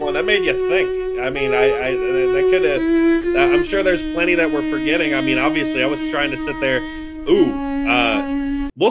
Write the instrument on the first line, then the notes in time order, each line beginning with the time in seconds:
viola
0.00 F#4
1.34 G#4
1.85 F#4
2.76 E4
3.23 F4
3.66 D#4
7.34 C#4